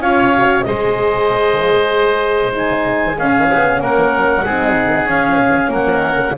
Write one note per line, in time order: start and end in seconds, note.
0.00 0.63 C#4
0.00 0.33 F4
0.00 0.64 C#5
0.00 0.63 F5
0.34 0.64 F#4
0.63 3.19 G#3
0.63 2.52 G#4
0.63 3.17 C5
0.63 2.52 D#5
2.52 3.15 D#4
2.52 3.18 G#5
3.17 4.45 C#4
3.17 3.50 C#4
3.17 3.80 G#4
3.17 3.81 F5
3.52 3.80 B3
3.80 4.43 A#3
3.80 4.45 A#4
3.80 5.09 F#5
4.45 5.05 C4
4.45 5.08 D#4
4.45 5.71 G#4
5.05 5.68 C#4
5.05 6.34 C#4
5.05 5.72 F5
5.68 6.31 A#3
5.68 6.34 A#4
5.68 6.34 F#5